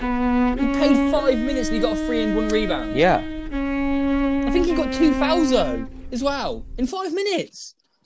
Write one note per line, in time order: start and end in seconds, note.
0.00 0.57 B3
0.57 1.16 C#4
1.17 3.50 D#4
3.50 4.68 C#4
4.68 5.86 C4